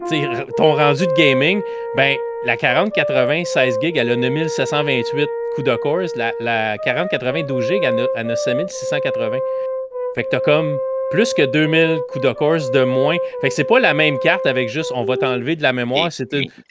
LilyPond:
\new Staff \with { instrumentName = "horn" } { \time 4/4 \tempo 4 = 124 f'4 ais'4 c''4 ais'4~ | ais'4. c''8 d''4 c''4 | ais'1~ | ais'2 dis''4 cis''8 c''8~ |
c''4 d''4 c''2~ | c''8 b'8 c''2. | b'4 c''8 d''8 c''4. b'8 | c''2~ c''8 b'8 g'4 | }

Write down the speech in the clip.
ton rendu de gaming, ben la 40, 80, 16 gigs, elle a 9728 coups de course. La, la 40, 80, 12 gigs, elle a, elle a 5680. Fait que t'as comme plus que 2000 coups de course de moins. Fait que c'est pas la même carte avec juste on va t'enlever de la mémoire, c'est une,